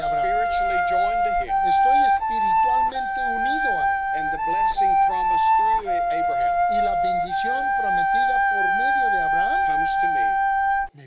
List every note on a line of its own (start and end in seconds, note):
0.00 1.45 F5
1.47 2.19 G5
2.19 2.91 A5
2.93 4.37 G5
4.37 4.73 A5
4.75 5.09 G5
5.09 5.81 A5
5.85 7.26 F5
7.26 10.87 G5